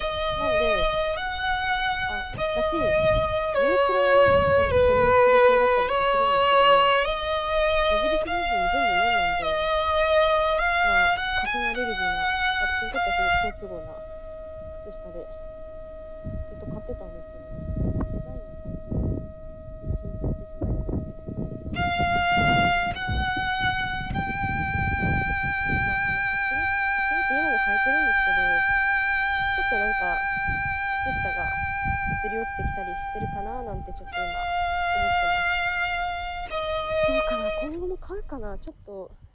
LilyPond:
\new Staff \with { instrumentName = "violin" } { \time 4/4 \tempo 4 = 51 dis''4 fis''4 dis''4 cis''4 | b'4 cis''4 dis''4 f''4 | dis''4 f''8 fis''16 gis''16 fis''4 f''8 dis''8~ | dis''1~ |
dis''2~ dis''8 f''4 fis''8~ | fis''8 g''2.~ g''8~ | g''1~ | g''4 f''2 dis''4 | }